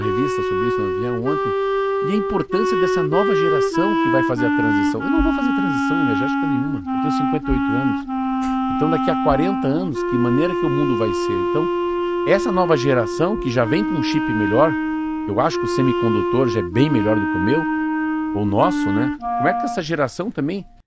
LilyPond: \new Staff \with { instrumentName = "clarinet" } { \time 4/4 \tempo 4 = 97 fis'2 g'2 | fis'4 g'4 e'4 d'4 | cis'2. c'4 | cis'4 c'2. |
f'1~ | f'2 dis'2~ | dis'4 f'2 dis'4~ | dis'2 d'4 ais4 | }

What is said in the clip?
revista sobre isso no avião ontem, e a importância dessa nova geração que vai fazer a transição. Eu não vou fazer transição energética nenhuma. Eu tenho 58 anos. Então, daqui a 40 anos, que maneira que o mundo vai ser? Então, essa nova geração, que já vem com um chip melhor, que eu acho que o semicondutor já é bem melhor do que o meu, ou nosso, né? Como é que essa geração também,